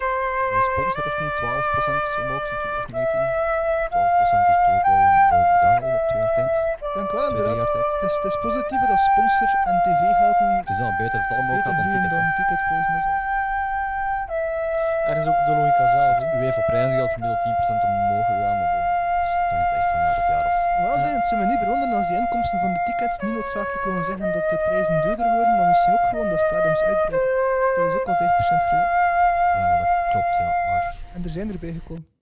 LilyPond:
\new Staff \with { instrumentName = "flute" } { \time 4/4 \tempo 4 = 62 c''4 d''2 e''4 | f''4 g''8 f''8 e''4 d''4~ | d''4 g''4 f''4 g''4~ | g''2~ g''8. e''4 f''16~ |
f''8. e''4 f''2~ f''16~ | f''1 | cis''4 dis''4 f''4 dis''4 | c''4 f''2. | }